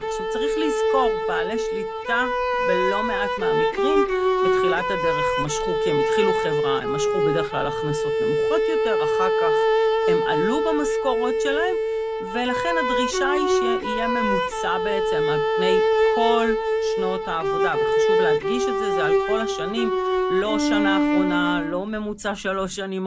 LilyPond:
\new Staff \with { instrumentName = "violin" } { \time 4/4 \tempo 4 = 88 a'2. b'4~ | b'4 a'8 g'8 fis'4 b'4 | a'2 gis'4 a'4~ | a'1~ |
a'2~ a'16 b'4 fis'8.~ | fis'16 b'4 a'2~ a'8.~ | a'4. g'8 a'4 g'4~ | g'4 fis'4 d'2 | }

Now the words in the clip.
עכשיו צריך לזכור, בעלי שליטה בלא מעט מהמקרים, בתחילת הדרך משכו, כי הם התחילו חברה, הם משכו בדרך כלל הכנסות נמוכות יותר, אחר כך הם עלו במשכורות שלהם, ולכן הדרישה היא שיהיה ממוצע בעצם על פני כל שנות העבודה, וחשוב להדגיש את זה, זה על כל השנים, לא שנה אחרונה, לא ממוצע שלוש שנים